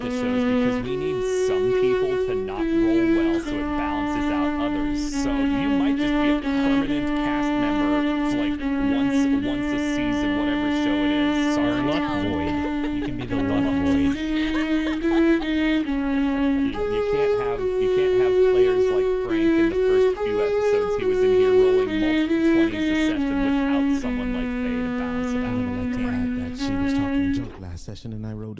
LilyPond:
\new Staff \with { instrumentName = "viola" } { \time 4/4 \tempo 4 = 70 b4 fis'2 e'4 | d'2 cis'4 d'8 cis'8 | d'2 cis'4 d'4~ | d'2.~ d'8 cis'8~ |
cis'8 dis'4 e'8 dis'8 cis'4 gis'8~ | gis'8 fis'2 e'8 fis'8 gis'8~ | gis'8 fis'4 dis'8 e'8 dis'8 cis'4 | b2. cis'4 | }